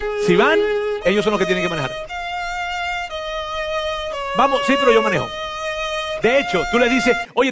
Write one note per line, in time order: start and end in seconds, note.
0.00 1.01 G#4
1.01 2.05 D#5
2.08 3.09 F5
3.09 4.12 D#5
4.12 5.15 C#5
5.15 6.18 D#5
6.22 7.25 F5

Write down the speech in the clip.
si van, ellos son los que tienen que manejar? Vamos, sí, pero yo manejo. De hecho, tú le dices, oye,